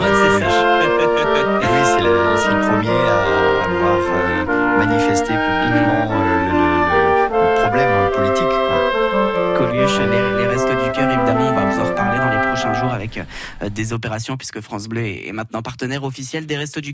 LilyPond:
<<
  \new Staff \with { instrumentName = "flute" } { \time 4/4 \tempo 4 = 148 d''4 f''4 d''4. dis''8 | f''4 d''4 dis''4 d''4 | c''2. ais'4 | f''4 g''2 a''4~ |
a''4 g''4 f''2 | e''2 c''4 d''4~ | d''2 e''2~ | e''4 d''4 e''2 | }
  \new Staff \with { instrumentName = "oboe" } { \time 4/4 ais'4 c''4. ais'4. | c''4 ais'4. a'8 ais'4~ | ais'2 a'4 f'4 | ais'2. a'4 |
d''2 c''4 d''4 | c''1 | b'2 c''4 g'4 | a'4. g'2~ g'8 | }
  \new Staff \with { instrumentName = "clarinet" } { \time 4/4 g'4 f'2 g'4 | f'2 dis'4 f'4 | g'4 f'4. dis'8 d'4~ | d'4 dis'2 e'4 |
f'4 g'4 a'4 g'4~ | g'2 a'2 | g'2. c'4~ | c'4. b8 c'4 b4 | }
  \new Staff \with { instrumentName = "bassoon" } { \time 4/4 g4 a4 ais4 a8 g8 | a4 ais8 a8 g4 f4 | dis4 f4 f,4 ais,4 | ais4 dis'4 d'4 cis'4 |
d'4 ais4 a4 b4 | c'4. b8 a8 g8 f4 | g2 c4 c'8 b8 | a8 g8 f8 g8 c2 | }
>>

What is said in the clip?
Ouais, hein, c'est ça. Et oui, c'est le, c'est le premier à avoir euh, manifesté publiquement Mm. euh, le, le, le, le problème politique. Quoi. Coluche, Ouais. les, les restos du cœur, évidemment, on va vous en reparler dans les prochains jours avec euh, des opérations puisque France Bleu est, est maintenant partenaire officiel des restos du